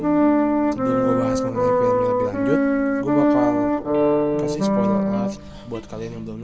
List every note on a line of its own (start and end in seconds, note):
0.00 0.76 D4
0.76 1.52 C4
1.53 2.29 B3
2.31 3.04 C#4
3.04 3.80 D4
3.84 4.58 D3
4.58 5.34 G3